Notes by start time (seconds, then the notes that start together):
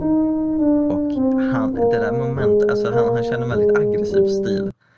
0.00 D#4
0.58 D4
1.15 C4
1.76 A#3
2.37 G#3
2.91 A#3
3.51 G#3
4.11 G3